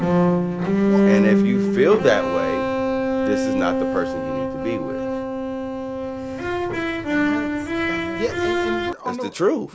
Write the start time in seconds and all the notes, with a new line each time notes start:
0.00 F3
0.65 G3
1.97 C4
6.38 F4
6.72 E4
7.04 D4
7.66 E4
8.31 F4